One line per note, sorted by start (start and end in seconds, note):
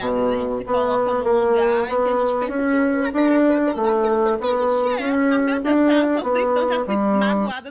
0.00 0.61 B2
0.66 1.24 B3
1.24 1.86 A#3
1.88 2.48 B3
2.48 3.11 C#4
3.13 3.75 D4
3.75 4.38 A3
4.39 4.99 B3
4.99 5.61 C#4
5.63 6.22 D4
6.22 6.85 B3
6.86 7.49 G3